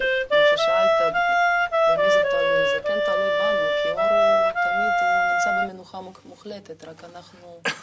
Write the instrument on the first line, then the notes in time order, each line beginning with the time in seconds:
clarinet
0.00 C5
0.30 D5
0.57 E5
1.12 F5
1.70 E5
1.96 D5
2.23 C#5
2.83 D5
3.96 E5
4.53 F5